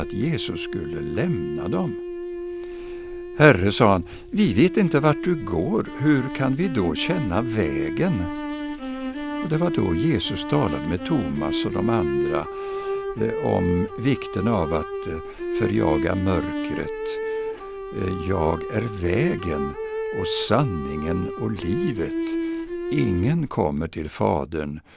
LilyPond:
\new Staff \with { instrumentName = "viola" } { \time 4/4 \tempo 4 = 82 f'1~ | f'2 e'2 | d'4 c'8 d'8 e'4 d'4 | c'8 d'8 e'4 d'4 c'8 e'8 |
f'4 g'4 a'4 g'4~ | g'4 f'8 e'8 d'4 a'4 | g'2 f'8 g'8 a'4 | g'4. f'8 e'4 f'4 | }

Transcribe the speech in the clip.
att Jesus skulle lämna dem. Herre, sa han, vi vet inte vart du går, hur kan vi då känna vägen? Och det var då Jesus talade med Thomas och de andra eh, om vikten av att eh, förjaga mörkret. Eh, jag är vägen och sanningen och livet. Ingen kommer till Fadern